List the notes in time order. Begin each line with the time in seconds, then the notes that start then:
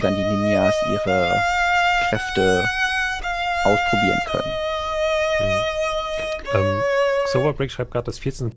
0.00 D#5
1.07 F5
2.14 F#5
3.22 F5
4.26 D#5
6.45 C#5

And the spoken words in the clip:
dann die Ninjas ihre Kräfte ausprobieren können. Mhm. Ähm, Xoverbreak schreibt gerade, das 14